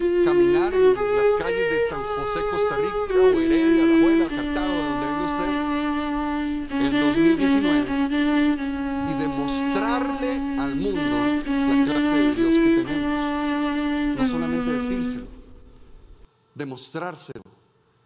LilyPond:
\new Staff \with { instrumentName = "viola" } { \time 4/4 \tempo 4 = 126 f'4. fis'8 gis'4 ais'4 | gis'2~ gis'8 fis'8 e'4~ | e'4 d'2.~ | d'2 cis'8 d'8 e'8 cis'8 |
d'8 cis'8 d'4 cis'2~ | cis'2. d'4 | cis'4 d'4 e'4 d'4~ | d'4.~ d'16 c'16 b2 | }